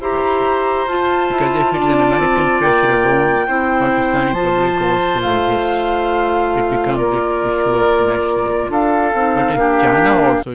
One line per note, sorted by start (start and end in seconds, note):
0.00 0.86 E4
0.00 0.87 G4
0.00 1.72 C5
0.00 0.88 A#5
0.86 1.30 F4
0.86 3.47 F4
0.86 2.61 A5
1.30 1.73 E4
1.72 2.17 D4
1.72 3.46 D5
2.17 2.61 C4
2.61 3.47 A#3
2.61 4.33 G5
3.47 4.32 C4
3.47 4.34 E4
3.47 6.94 C5
4.32 5.18 F3
4.32 9.13 F4
4.32 5.20 A5
5.22 6.97 A3
5.22 6.96 F5
6.96 8.69 A#3
6.96 8.70 A#4
6.96 8.70 D5
8.69 9.12 D4
8.69 9.57 A4
8.69 10.43 F5
9.13 9.55 C4
9.13 9.57 D#4
9.55 10.41 A#3
9.55 10.43 D4
9.55 10.43 G4